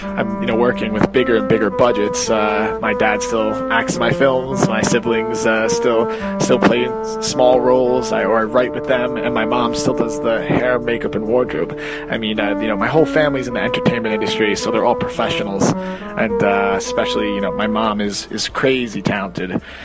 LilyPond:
\new Staff \with { instrumentName = "bassoon" } { \time 4/4 \tempo 4 = 107 g2 c'4 b4 | a4 b4 c'4 f4 | g4 a4 ais8 a8 g4 | a4 d4 a4 d4~ |
d1~ | d2 d'4 cis'4 | b4 a4 b4 e4 | fis8 gis8 ais4 b2 | }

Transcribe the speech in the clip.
I'm, you know, working with bigger and bigger budgets. Uh, my dad still acts in my films, my siblings uh, still, still play small roles, I, or I write with them, and my mom still does the hair, makeup and wardrobe. I mean, uh, you know, my whole family's in the entertainment industry, so they're all professionals, and uh, especially, you know, my mom is is crazy talented,